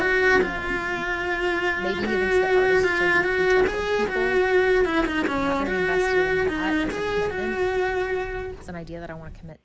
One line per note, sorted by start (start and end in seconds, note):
0.00 0.41 F#4
0.41 2.03 F4
2.05 2.83 F#4
2.83 3.23 F4
3.23 3.64 F#4
3.67 4.07 G#4
4.07 4.85 F#4
4.85 5.05 E4
5.06 5.26 D#4
5.26 5.66 C#4
5.66 6.47 F#4
6.48 6.88 D#4
6.90 7.30 G#4
7.30 8.51 F#4